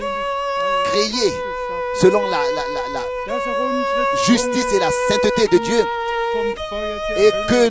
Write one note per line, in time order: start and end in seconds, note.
0.00 1.09 C#5
1.12 3.28 B4
3.28 4.36 C#5
4.36 5.45 B4
5.46 6.56 A#4
6.56 7.65 D#5